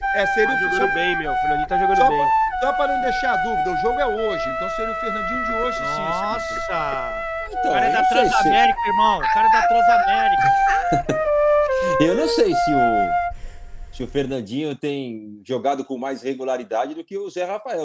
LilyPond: \new Staff \with { instrumentName = "flute" } { \time 4/4 \tempo 4 = 144 g''2. fis''4 | g''4 a''4 fis''2~ | fis''2 e''2~ | e''1~ |
e''2 fis''2 | g''4 ais''4 a''4 f''4 | g''2 f''8 dis''8 d''4 | c''4 ais'4 f''2 | }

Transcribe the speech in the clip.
É, seria Tá o jogando só, bem, meu. O Fernandinho tá jogando só, bem. Só para não deixar a dúvida, o jogo é hoje, então seria o Fernandinho de hoje, sim. Spico. Nossa! Então, o cara é da sei se- Transamérica, irmão. O cara é da Transamérica. Eu não sei se o, se o Fernandinho tem jogado com mais regularidade do que o Zé Rafael.